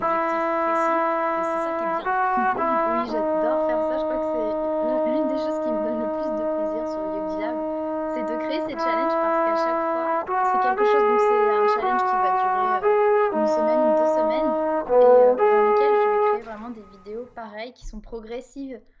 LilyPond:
\new Staff \with { instrumentName = "trombone" } { \time 4/4 \tempo 4 = 117 e'1 | fis'4 e'4 dis'2~ | dis'1~ | dis'1~ |
dis'4 e'2. | fis'4 gis'2 fis'4~ | fis'4 gis'4 dis'2~ | dis'4 b4 gis'2 | }